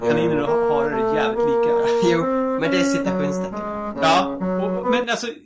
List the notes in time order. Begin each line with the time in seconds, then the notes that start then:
0.00 A#2
0.45 A#3
0.91 A3
1.34 A#3
2.19 C4
2.61 C#4
3.04 F#3
3.51 G#3
3.94 C#3
4.39 F#3
4.82 B3